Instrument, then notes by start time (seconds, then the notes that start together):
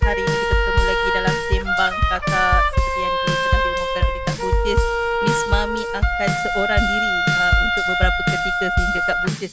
oboe
0.01 A#4
1.65 F5
1.90 D#5
2.21 D5
2.72 C5
4.38 A#4
6.01 F5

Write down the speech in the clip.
Hari ini kita bertemu lagi dalam Sembang Kakak seperti yang di, telah diumumkan oleh Kak Buncis. Miss Mami akan seorang diri uh, untuk beberapa ketika sehingga Kak Buncis